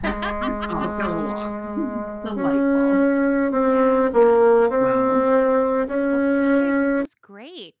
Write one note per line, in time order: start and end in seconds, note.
0.02 2.35 G#3
2.35 3.51 C#4
3.51 4.10 C4
4.13 4.69 A#3
4.69 5.87 C4
5.87 7.05 C#4